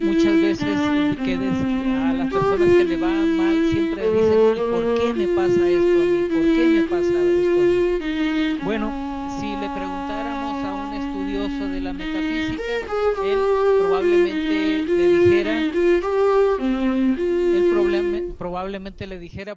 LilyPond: \new Staff \with { instrumentName = "viola" } { \time 4/4 \tempo 4 = 105 e'4 d'4 c'2 | g'8 f'8 e'2 a4 | ais4 f'2 e'4 | f'2 dis'4 cis'4~ |
cis'1~ | cis'4 dis'4 ais'8 gis'8 g'4~ | g'8 f'8 dis'4 f'4 dis'8 f'8 | g'4 c'4 f'2 | }